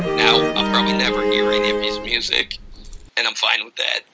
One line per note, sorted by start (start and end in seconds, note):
0.00 0.54 D#3
0.00 0.53 A#3
0.00 0.55 G4
0.00 1.02 D#5
0.53 1.05 G3
0.53 2.06 D#4
0.53 1.04 A#4
1.04 2.08 G#3
1.04 2.06 G#4
1.04 2.09 C5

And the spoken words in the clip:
now I'll probably never hear any of his music, and I'm fine with that.